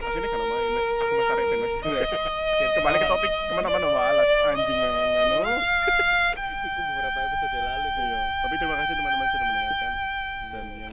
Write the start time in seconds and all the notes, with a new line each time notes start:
0.00 A#4
1.82 D#5
3.67 D5
4.55 D#5
5.44 F5
6.36 G5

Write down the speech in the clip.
Aslinya kan main, Mek. Aku mas arek Mas. Biar Kembali ke topik ke mana-mana bawa alat. Anjing memang Nano. Iku beberapa episode lalu kok. Iya. Tapi terima kasih teman-teman sudah mendengarkan dan Iya. yang